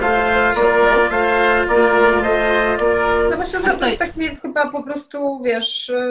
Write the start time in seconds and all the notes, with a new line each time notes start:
0.00 A3 F4 C5 F5
0.53 A#3 A#4 D5
1.10 A3 C5 F5
1.67 A#3 A#4 D5
2.22 A3 C5 D#5
2.77 A#3 A#4 D5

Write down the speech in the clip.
siostrą. No bo siostra to jest takie chyba po prostu, wiesz,